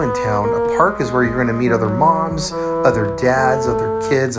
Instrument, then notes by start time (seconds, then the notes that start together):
bassoon
0.00 B3
0.42 A#3
0.84 G#3
1.65 F#3
2.49 E3
3.35 A3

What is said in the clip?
in town, a park is where you're going to meet other moms, other dads, other kids,